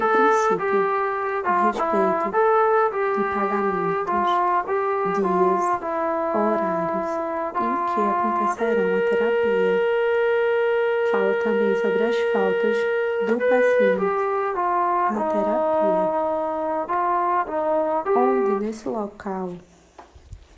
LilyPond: \new Staff \with { instrumentName = "trombone" } { \time 4/4 \tempo 4 = 103 a'4 g'4. f'8 e'4 | a'4 g'2 f'4 | g'4 f'4 e'2~ | e'4 f'4.~ f'16 ais'4~ ais'16~ |
ais'1~ | ais'2. b'4 | g'4 f'4 dis'2~ | dis'4 f'4 dis'4 g'4 | }